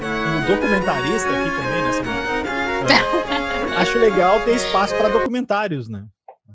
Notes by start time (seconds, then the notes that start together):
0.00 A3 E4 C#5 F#5
0.41 G#3 D#4 B4
0.60 F4 G#5
0.81 F#3 F#4 C#5 A#5
1.24 C#4 G#5
1.43 F4
1.62 G#3 D#4 C5
2.03 A#3 C#4 A#4 F#5
2.25 C4 D#4
2.43 C#4 F4 G#4 F5
2.66 F#4 A#4
2.81 G#3 G#4 C5 D#5
3.25 C#4 C#5 F5
3.46 C4
3.66 A#3 F#4 F#5
4.08 G#3 G#4 F5
4.46 F#3 A#4 D#5
4.87 G#3 G#4 C5
5.09 F#4